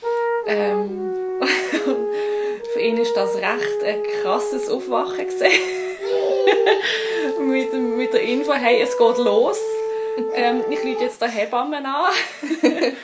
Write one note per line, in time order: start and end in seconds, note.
0.02 0.43 A#4
0.43 0.86 G#4
0.87 1.72 F#4
1.72 2.58 G#4
2.59 3.44 A#4
3.44 4.72 G#4
4.73 5.98 F#4
5.98 6.84 G4
6.87 8.57 A4
8.57 9.42 B4
9.44 11.15 A4